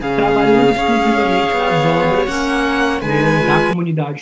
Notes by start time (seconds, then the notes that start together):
0.00 C#3 C#4 G#4 F5
0.75 C#4 G#4 C#5
1.51 B3
2.25 A#3 C#4 F#5
3.00 G#3 D#4 B4 G#5
3.39 F4